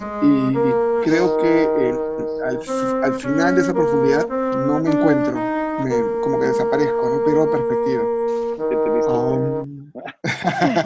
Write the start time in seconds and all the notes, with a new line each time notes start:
0.00 G#3
0.53 A#3
1.07 D#3
2.66 C4
3.22 C#4
3.73 A#3
4.28 C4
4.84 D4
5.33 D#4
5.89 A#3
8.57 D#3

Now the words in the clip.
y creo que al, al, final de esa profundidad no me encuentro, me, como que desaparezco, ¿no? Pierdo perspectiva. Qué triste Um, tema.